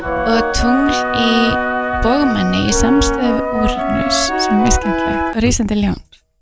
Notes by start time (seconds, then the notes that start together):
0.00 E3 A#3 F#4 C#5
0.29 D#3
0.54 C#3 B3 D#5
0.84 B2
2.64 A#3 C#4 C#5
3.21 B3 D#5
3.48 B3
3.74 C#4 C#5 E5
4.00 A#3
4.27 D#4 F#4 F#5
4.57 B4
4.81 E4 G#5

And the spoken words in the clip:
og tungl í bógumanni í samstöðu við Úranus sem er skemmtlegt og rísandi ljón.